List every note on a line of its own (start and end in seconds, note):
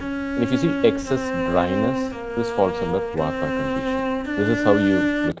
0.00 1.05 C#4
1.05 2.11 C4
2.11 3.18 A#3
3.18 4.25 C4
4.25 5.32 D4